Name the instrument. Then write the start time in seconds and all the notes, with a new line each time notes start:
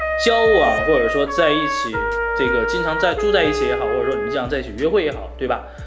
trumpet
0.00 D#5
1.27 C#5
1.93 A#4
3.16 G#4